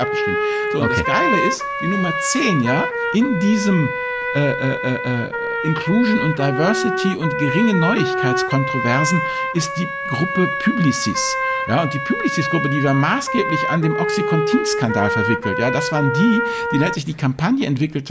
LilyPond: \new Staff \with { instrumentName = "trumpet" } { \time 4/4 \tempo 4 = 113 gis'4. ais'8 c''4 cis''4~ | cis''4 b'8 ais'8 b'2~ | b'2 ais'4 b'4 | fis'4. b'4 ais'8 fis'4 |
c''2 cis''2~ | cis''4 c''4 cis''2~ | cis''4 c''4 gis'2 | ais'4 b'4 ais'2 | }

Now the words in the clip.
abgeschrieben. So, und okay. das Geile ist, die Nummer 10, ja, in diesem äh, äh, äh, Inclusion und Diversity und geringe Neuigkeitskontroversen ist die Gruppe Publicis. Ja, und die Publicis-Gruppe, die war maßgeblich an dem Oxycontin-Skandal verwickelt. Ja, das waren die, die letztlich die Kampagne entwickelt